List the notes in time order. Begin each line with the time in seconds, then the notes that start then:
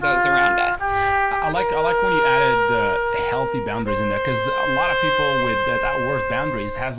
0.00 F4
0.79 G4
1.55 A#4
3.85 C5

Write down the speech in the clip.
those around us. I like I like when you added uh, healthy boundaries in there because a lot of people with that, that, word boundaries has